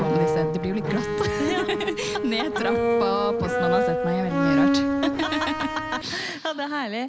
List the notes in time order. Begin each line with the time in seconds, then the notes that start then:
0.00 D#3
0.87 G#3
2.58 A#3
3.46 B3
4.29 C#4
5.16 D#4